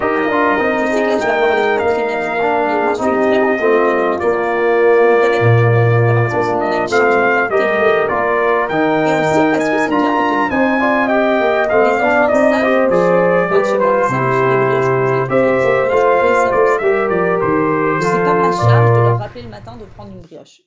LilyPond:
<<
  \new Staff \with { instrumentName = "trumpet" } { \time 4/4 \tempo 4 = 100 dis''2 g''4 f''4~ | f''4 dis''2 d''4~ | d''2. dis''8 f''8~ | f''8 dis''4 d''4 g''4. |
gis''8 ais''4 gis''4 g''4 f''8~ | f''8 dis''4 d''4. c''4~ | c''4. e''4 f''4 d''8 | e''8 d''8 c''2 d''4 | }
  \new Staff \with { instrumentName = "horn" } { \time 4/4 ais'4. gis'8 ais'2~ | ais'8 gis'8 g'4 f'2~ | f'1~ | f'8 ais'2.~ ais'8~ |
ais'4. c''8 d''8 dis''4. | d''4 c''4. b'4 g'8~ | g'4. c''2~ c''8 | ais'2 a'4 ais'4 | }
  \new Staff \with { instrumentName = "trombone" } { \time 4/4 g'8 f'8 dis'2. | d'4 dis'4 c'4 ais4~ | ais2~ ais8 d'4 c'8~ | c'8 g'4 f'4 dis'4.~ |
dis'8 f'4 dis'8 f'8 g'4 c'8 | d'8 dis'8 g'8 gis'4 g'8 f'8 e'8~ | e'4. g'4 f'4. | g'2 f'2 | }
  \new Staff \with { instrumentName = "tuba" } { \time 4/4 dis'8 d'8 c'4 ais8 gis8 ais4~ | ais4 c'4 a4 ais4~ | ais4 ais,4. ais4 a8~ | a8 g8 a8 ais4 dis4 dis'8~ |
dis'8 d'4 c'4. ais8 a8 | b8 c'4 f4 g4 c8~ | c4. c'8 ais8 a8 ais8 a8 | g8 f8 dis4 f4 ais,4 | }
>>